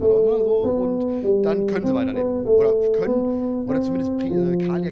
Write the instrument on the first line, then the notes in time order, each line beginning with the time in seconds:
tuba
0.00 A3
0.63 B3
1.22 G3
1.83 C4
2.14 B3
2.45 A3
3.05 B3
3.68 C4
4.29 F3